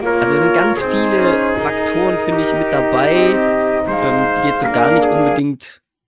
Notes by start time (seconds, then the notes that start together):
0.00 A#3 F4 A#4 C#5
0.76 C4 D#4 G#4 C5
1.17 C#4
1.58 D#4 A#4
2.31 G4
3.09 C4 D#5
3.87 G#3 C5 F5
4.64 A#3 D4 A#4
5.01 G#4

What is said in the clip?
Also es sind ganz viele Faktoren, finde ich, mit dabei, ähm, die jetzt so gar nicht unbedingt